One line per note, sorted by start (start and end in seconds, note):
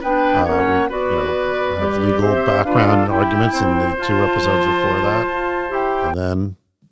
0.00 0.46 B3
0.00 0.47 D4
0.00 0.44 B4
0.00 0.46 G5
0.45 0.90 A#3
0.45 0.89 C#4
0.45 0.89 C#5
0.45 0.90 F#5
0.89 1.77 B3
0.89 1.77 F#4
0.89 2.20 B4
0.89 2.21 D5
1.77 2.21 G3
1.77 2.66 G4
2.21 2.64 C4
2.21 2.65 C5
2.21 2.63 E5
2.63 3.07 D4
2.63 3.07 F4
2.63 2.87 B4
2.63 3.06 F5
2.87 3.08 A4
3.07 3.94 E4
3.07 3.52 E4
3.07 3.52 G4
3.07 3.96 G5
3.52 3.96 C4
3.52 6.14 C5
3.97 5.68 F4
3.97 4.41 F4
3.97 5.74 A5
4.41 5.27 F3
5.27 5.70 F4
5.68 6.14 E4
5.68 6.12 G4
5.68 6.14 G5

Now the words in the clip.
uh, we you know have legal background and arguments in the two episodes before that, and then